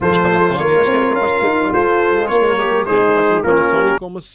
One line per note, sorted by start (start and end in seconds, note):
0.00 0.58 F3
0.00 2.57 F4
0.00 0.58 A4
0.00 0.58 C5
0.58 0.85 A#3
0.58 1.73 A#4
0.58 1.15 C#5
0.85 1.13 C4
1.13 1.41 C#4
1.13 1.72 F5
1.43 1.72 D#4
1.72 2.29 F4
1.72 2.30 A4
1.72 2.27 C5
2.27 2.86 A#3
2.27 2.86 A#4
2.27 2.85 C#5
2.58 2.86 G4
2.85 3.43 G#3
2.85 3.43 D#4
2.85 3.44 G#4
2.85 3.42 C5
3.43 3.98 A#3
3.43 3.98 C#4
3.43 3.71 F4
3.43 3.98 A#4
3.72 3.98 G4